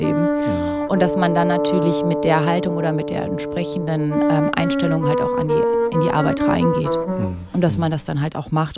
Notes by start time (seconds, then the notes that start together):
0.00 D4
0.90 D3
4.08 D4
4.54 C#4
4.99 B3
5.47 A#3
5.90 B3
6.14 C#4
6.37 D4
6.58 B3
6.83 E3
7.05 F#3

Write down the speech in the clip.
Leben. Ja. Und dass man dann natürlich mit der Haltung oder mit der entsprechenden ähm, Einstellung halt auch an die, in die Arbeit reingeht. Mhm. Und dass man das dann halt auch macht.